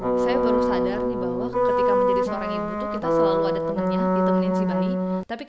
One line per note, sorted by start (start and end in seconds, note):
0.00 1.50 B2
1.52 2.25 B3
2.25 3.00 G#3
3.01 3.75 E3
3.75 5.23 F#3